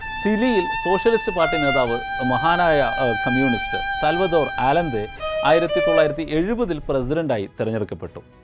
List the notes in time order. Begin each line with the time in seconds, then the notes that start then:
0.00 A5
1.38 F5
1.86 G5
5.19 D#5
5.68 D5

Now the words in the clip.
ചിലിയിൽ സോഷ്യലിസ്റ്റ് പാർട്ടി നേതാവ് മഹാനായ കമ്മ്യൂണിസ്റ്റ് സാൽവദോർ ആലന്തെ ആയിരത്തി തൊള്ളായിരത്തി എഴുപതിൽ പ്രസിഡന്റായി തിരഞ്ഞെടുക്കപ്പെട്ടു.